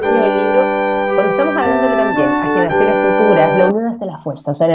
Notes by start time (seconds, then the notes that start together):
0.00 G3 D4 B4 G5
1.08 G4
1.61 C4 E5 A5
2.13 D4 F#4 D5
2.43 A4
2.68 G3 D4 B4 G5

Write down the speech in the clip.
guiño del libro, cuando estamos hablándole también a generaciones futuras, la unión hace la fuerza, o sea, en